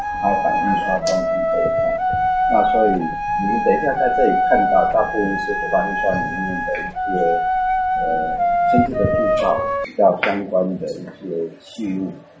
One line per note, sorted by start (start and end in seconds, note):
0.00 0.98 G#5
1.00 1.98 E5
1.98 2.96 F#5
2.98 3.94 G#5
3.94 4.93 F#5
4.94 6.91 G#5
6.93 8.37 F#5
8.37 8.87 F5
8.92 9.39 D#5
9.39 9.85 C#5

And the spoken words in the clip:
开版印刷装订这一块。那所以你们等一下在这里看到，大部分是活版印刷里面的一些呃亲自的铸造比较相关的一些器物